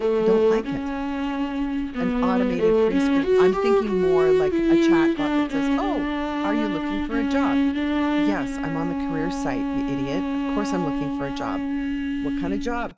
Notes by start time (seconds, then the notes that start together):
0.00 A3
0.64 C#4
1.94 B3
2.58 A3
2.90 C#4
3.23 F#4
3.52 G4
3.87 F#4
4.51 E4
5.16 D4
5.50 C#4
5.80 D4
7.11 C#4
7.74 D4
8.35 C#4